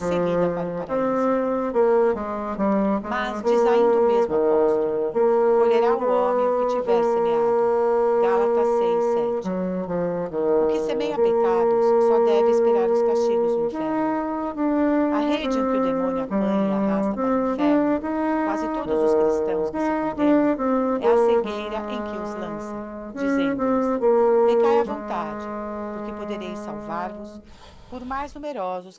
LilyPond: \new Staff \with { instrumentName = "bassoon" } { \time 4/4 \tempo 4 = 70 f4 c'4 ais8 gis8 g8 gis8 | ais4 dis4 ais4 b4 | ais2. fis8 f8 | dis4 ais2. |
dis'4 d'4 c'4 g4 | c'8 d'8 dis'4 dis4 dis'8 d'8 | c'8 ais8 gis2 cis'8 c'8 | ais4 gis2. | }